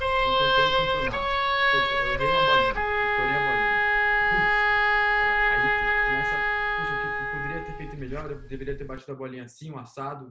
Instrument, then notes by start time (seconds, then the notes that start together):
oboe
0.00 C5
1.12 C#5
2.18 C5
2.75 G#4